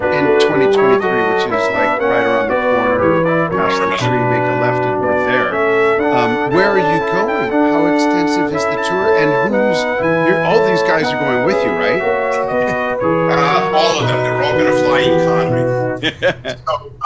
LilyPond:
<<
  \new Staff \with { instrumentName = "trumpet" } { \time 4/4 \tempo 4 = 120 b'4. cis''8 dis''4 e''4 | fis''4 d''4 cis''8 d''8 cis''4 | b'2 d''4 e''4 | fis''4 a''4. g''8 fis''4~ |
fis''4 e''8 a''4. fis''4 | gis''4 a''4 fis''4 e''4~ | e''4 dis''4 cis''2 | b'2 g'4 fis'4 | }
  \new Staff \with { instrumentName = "horn" } { \time 4/4 fis'4 g'4 a'4 ais'8 b'8 | cis''4 b'2 ais'4 | fis'2. a'4~ | a'1~ |
a'2 cis''4 b'4~ | b'4 cis''4 b'2 | cis''4 b'2 ais'4 | fis'2~ fis'8 e'4 dis'8 | }
  \new Staff \with { instrumentName = "trombone" } { \time 4/4 d'4. e'8 fis'4 e'8 d'8 | cis'4 fis'4 g'8 e'8 cis'4 | d'2. cis'4 | d'4 e'8 d'8 e'4 d'4~ |
d'4 e'2 dis'4 | e'2 dis'4 gis'4 | fis'2 gis'4 fis'8 e'8 | dis'4 b2. | }
  \new Staff \with { instrumentName = "tuba" } { \time 4/4 b8 a8 g4 fis4 cis'8 b8 | ais4 b4 e4 fis4 | b,2 b4 a4 | d'4 cis'2 d'4~ |
d'4 cis'4 a4 b4 | e4 a4 b4 cis'16 b8. | ais4 b4 e4 fis4 | b,4 dis4 e4 b,4 | }
>>